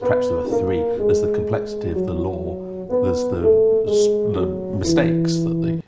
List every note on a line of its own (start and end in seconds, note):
0.01 0.49 B3
0.51 0.98 A#3
0.98 1.93 G#3
1.93 2.89 F#3
2.89 3.38 B3
3.42 3.85 A3
3.85 4.34 G#3
4.34 4.82 F#3
4.83 5.80 E3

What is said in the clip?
perhaps there were three. There's the complexity of the law, there's the, the mistakes that the